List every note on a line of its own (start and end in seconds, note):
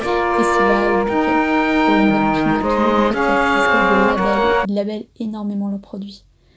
0.00 1.06 A#3
0.00 1.05 F4
0.00 2.62 A#4
0.00 1.03 D5
1.07 2.09 D#4
1.07 3.11 D#4
1.07 2.62 G5
2.09 2.60 D#3
2.62 3.13 G#3
2.62 3.14 C5
2.62 3.14 D#5
3.11 3.64 C#4
3.11 4.15 G#4
3.11 4.65 C#5
3.11 4.15 F5
3.66 4.17 C4
4.15 4.65 A#3
4.15 4.65 A#4
4.15 4.65 F#5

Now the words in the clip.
Festival, donc euh, pour le Nouvel An chinois, toujours, en fait, il y a ces espèces de labels, ils labellent énormément leurs produits.